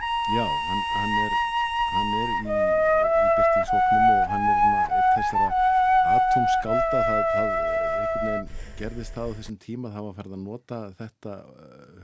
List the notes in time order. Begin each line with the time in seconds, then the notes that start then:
0.00 A#5
2.45 D#5
3.03 E5
3.65 F#5
4.26 G#5
4.88 F#5
5.16 G#5
5.33 A5
5.48 F#5
6.64 E5